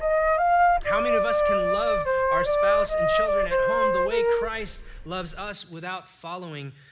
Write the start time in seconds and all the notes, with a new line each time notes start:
0.00 D#5
0.38 F5
0.84 D5
2.05 C5
2.45 D5
2.88 D#5
3.27 D5
3.50 C5
4.09 A#4